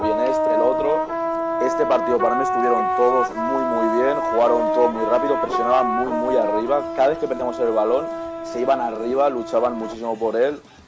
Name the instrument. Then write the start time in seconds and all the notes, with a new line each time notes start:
trombone
0.00 D#4
1.08 E4
2.19 F#4
3.30 E4
4.42 D#4
4.93 E4
5.52 F#4
6.09 D#4
6.64 E4